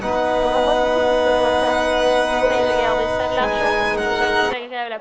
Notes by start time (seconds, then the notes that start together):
0.00 B3 D#4 B4 F#5
3.40 G#3 G#5
3.96 A#4 F#5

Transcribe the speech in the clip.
Alors moi du coup, qu'est-ce que je dois faire? Je vous conseille de garder ça de largeur pour que ce soit plus agréable à